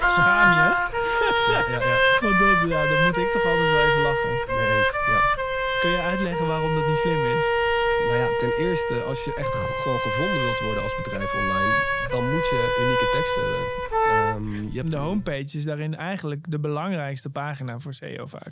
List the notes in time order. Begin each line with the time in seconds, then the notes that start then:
0.00 F4
0.92 A#4
1.80 C5
2.21 D5
2.70 C5
3.12 A#4
4.48 C5
4.93 D5
5.37 C5
6.30 A#4
9.41 C5
11.19 C#5
12.09 B4
13.91 A4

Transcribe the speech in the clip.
schaam je. ja, ja, ja. Want dat, ja, dan moet ik toch altijd wel even lachen. Mee eens, ja. Kun je uitleggen waarom dat niet slim is? Nou ja, ten eerste, als je echt gewoon gevonden wilt worden als bedrijf online, dan moet je unieke tekst hebben. Ehm, je hebt De een- homepage is daarin eigenlijk de belangrijkste pagina voor SEO vaak.